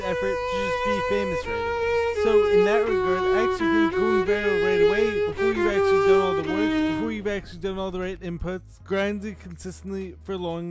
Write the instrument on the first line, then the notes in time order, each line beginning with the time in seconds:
violin
0.00 B4
1.44 A#4
2.15 G#4
2.88 F#4
3.59 E4
3.92 F#4
4.26 G#4
5.37 G4
5.55 F4
5.72 G4
6.45 D#4